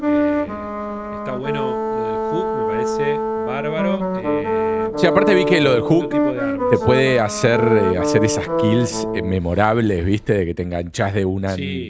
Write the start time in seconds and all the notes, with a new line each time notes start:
0.00 D4
0.47 G#3
1.42 A3
3.76 G3
3.98 F#3
4.22 D3
4.42 A3
4.92 D3
6.09 D4
6.35 C#4
6.56 B3
6.78 A3
7.03 G#3
7.50 A3
7.95 D3
8.45 E3
8.88 A2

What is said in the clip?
eh, está bueno lo del hook, me parece bárbaro. Eh, Sí, aparte vi que lo del hook tipo de armas. te puede hacer, eh, hacer esas kills eh, memorables, ¿viste? De que te enganchás de, una, Sí.